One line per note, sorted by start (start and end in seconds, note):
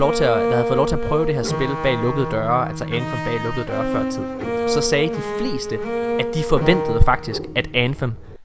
0.00 1.46 A#3
1.48 2.95 D#3
2.97 3.67 D#4
3.67 4.40 C4
4.42 5.14 A#3
5.14 5.84 G#3
5.84 6.57 A#3
6.60 7.33 D#3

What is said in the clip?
lov til at, der havde fået lov til at prøve det her spil bag lukkede døre, altså Anthem bag lukkede døre før tid, så sagde de fleste, at de forventede faktisk, at Anthem